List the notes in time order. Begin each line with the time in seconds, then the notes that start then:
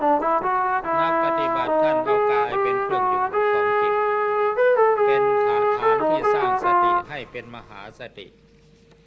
0.00 D4
0.21 E4
0.42 F#4
0.83 E4
1.66 D#4
2.06 G#4
2.51 G4
2.90 F#4
3.32 G#4
4.56 B4
4.76 A4
4.96 G#4
5.81 A4
6.00 D#4
6.22 G#4
6.41 F#4
6.62 F4